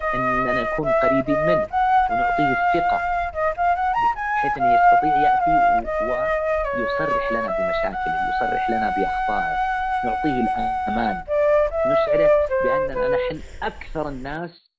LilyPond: \new Staff \with { instrumentName = "flute" } { \time 4/4 \tempo 4 = 144 dis''2 e''4 dis''4 | fis''4 f''2. | dis''8 f''8 fis''8 ais''8 gis''4 f''4 | fis''4 f''4 dis''2 |
cis''2 e''4 fis''4~ | fis''1~ | fis''2. d''4 | e''4 d''4 c''4 b'4 | }